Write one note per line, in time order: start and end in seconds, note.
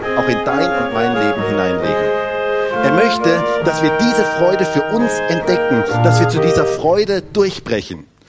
0.00 0.47 C4
0.00 0.92 G#4
0.00 0.46 D#5
0.00 0.44 G#5
0.44 0.69 C#4
0.44 1.80 C#5
0.44 0.89 F5
0.69 0.89 C4
0.89 1.12 A#3
0.89 1.13 F#4
0.89 1.14 F#5
1.13 1.35 G#3
1.13 1.36 G#4
1.13 1.34 F5
1.34 1.80 F#3
1.34 1.84 A#4
1.34 2.70 D#5
1.80 2.74 G#3
1.80 2.70 G#4
1.80 3.16 C5
2.70 3.19 A3
2.70 3.60 F4
2.70 3.18 F5
3.19 3.62 A#3
3.19 4.98 A#4
3.19 3.64 D5
3.62 4.97 D#3
3.62 5.88 D#4
3.62 4.97 G5
4.97 5.42 G#3
4.97 5.43 C5
4.97 5.43 G#5
5.44 5.89 A#3
5.44 6.11 A#4
5.44 5.88 G5
5.88 6.32 A#2
5.88 6.32 D4
5.88 6.33 F5
6.11 6.33 G#4
6.32 6.77 D#3
6.32 6.77 A#3
6.32 6.79 G4
6.32 6.80 D#5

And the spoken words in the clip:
auch in dein und mein Leben hineinlegen. Er möchte, dass wir diese Freude für uns entdecken, dass wir zu dieser Freude durchbrechen.